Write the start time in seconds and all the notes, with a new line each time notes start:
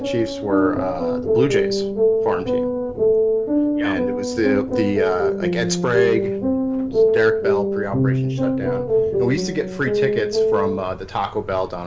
0.00 C#4
0.48 D4
0.76 C#4
0.98 B3
1.26 A3
1.48 G3
1.95 A3
2.45 B3
2.98 A3
3.47 D4
3.96 B3
4.43 C4
4.71 B3
4.94 A3
5.18 G3
5.41 F3
5.92 G3
6.41 C4
6.93 A3
7.42 G3
7.92 C3
8.37 C4
8.64 B3
8.87 A3
9.13 G3
9.35 F#3
9.85 G#3
10.32 A3